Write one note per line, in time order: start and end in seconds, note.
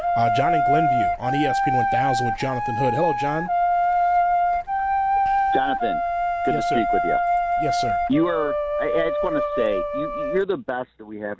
0.00 1.15 F5
1.21 2.37 G5
2.38 3.47 G#5
3.47 4.62 F5
4.66 5.78 G5
5.78 8.09 F5
8.11 10.42 D5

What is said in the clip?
Uh, John in Glenview on ESPN 1000 with Jonathan Hood. Hello, John. Jonathan, good yes, to speak with you. Yes, sir. You are, I, I just want to say, you, you're the best that we have